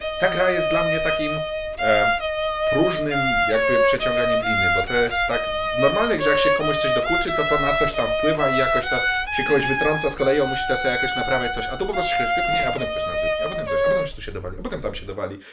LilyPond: \new Staff \with { instrumentName = "violin" } { \time 4/4 \tempo 4 = 136 dis''1 | f''4 dis''2 f''4 | cis''4 dis''4 f''4 fis''8 f''8 | dis''2 cis''4 dis''4 |
f''8 e''4. dis''4 e''4 | fis''4 gis''2 fis''4~ | fis''2. f''4~ | f''4 dis''2 cis''4 | }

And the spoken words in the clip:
ta gra jest dla mnie takim próżnym jakby przeciąganiem liny, bo to jest tak normalne, że jak się komuś coś dokuczy, to to na coś tam wpływa i jakoś to się kogoś wytrąca z kolei, on musi to sobie jakoś naprawiać coś, a tu po prostu się ktoś a potem ktoś nas wypchnie, a potem coś, a potem się tu się dowali, a potem tam się dowali.